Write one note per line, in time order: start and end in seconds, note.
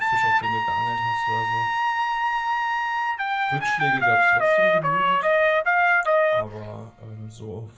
0.00 0.41 A5
0.42 3.18 A#5
3.18 3.59 G5
3.60 3.79 G#5
3.79 4.00 G5
4.00 4.40 F5
4.40 4.81 D#5
4.83 5.22 C#5
5.22 5.63 D#5
5.65 6.05 F5
6.05 6.46 D#5